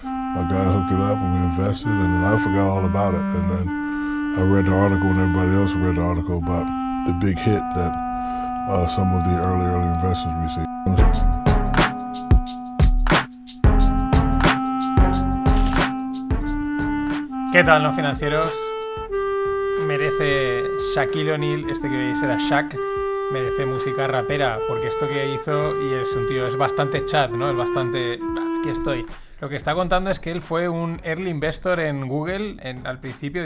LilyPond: \new Staff \with { instrumentName = "clarinet" } { \time 4/4 \tempo 4 = 66 c'2 d'4 g4 | d'2. c'4 | b1~ | b2. c'4~ |
c'2 d'4 c'4 | a'4 g'2~ g'8 f'16 e'16 | d'4 g'2 a'4 | g'2 f'4 e'4 | }